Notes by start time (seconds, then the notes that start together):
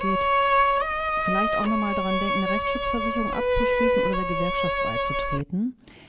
0.00 C#5
0.81 D#5
1.66 C#5
3.32 B4
4.13 C#5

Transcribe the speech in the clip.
geht. Vielleicht auch nochmal daran denken, eine Rechtsschutzversicherung abzuschließen oder der Gewerkschaft beizutreten